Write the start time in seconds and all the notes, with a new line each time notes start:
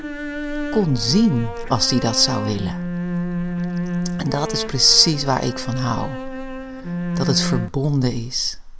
0.00 D4
0.82 A#3
1.68 C4
2.56 F3
4.26 A3
4.70 A#3
5.12 C4
6.83 F3